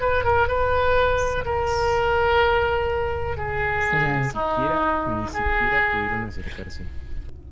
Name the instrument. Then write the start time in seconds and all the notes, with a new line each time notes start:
oboe
0.00 B4
0.24 A#4
0.48 B4
1.45 A#4
3.37 G#4
4.33 D#4
5.33 G#4